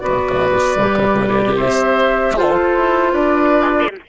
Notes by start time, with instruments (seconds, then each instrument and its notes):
0.00 bassoon B3, clarinet F#4, oboe B4, flute D5
0.75 bassoon G3, clarinet G4
1.56 bassoon C4, oboe C5, flute E5
2.35 clarinet F4, bassoon F4, oboe A4, flute C5
2.75 bassoon E4
3.12 bassoon D4, oboe B4, flute D5